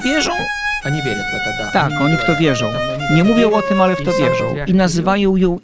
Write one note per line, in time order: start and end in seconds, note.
0.00 0.27 F#5
0.30 0.82 G#5
0.82 1.89 F#5
1.89 2.43 F5
2.44 2.97 D#5
2.99 3.23 F5
3.23 3.50 D#5
3.50 4.04 C#5
4.05 4.58 C5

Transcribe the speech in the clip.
wierzą? Oni wierzą w to. Tak, oni w to wierzą. Nie mówią o tym, ale w to wierzą. I nazywają ją